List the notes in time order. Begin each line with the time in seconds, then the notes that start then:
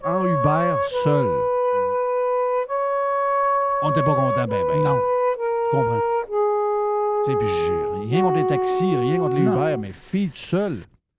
0.00 C#5
0.90 B4
2.66 C#5
4.47 B4
5.36 A#4
6.26 G#4
8.06 F#4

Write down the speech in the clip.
en Uber seul. On n'était pas content, ben, ben. Non. Je comprends. Tu sais, puis j'ai rien contre les taxis, rien contre les Non. Uber, mais fille toute seule,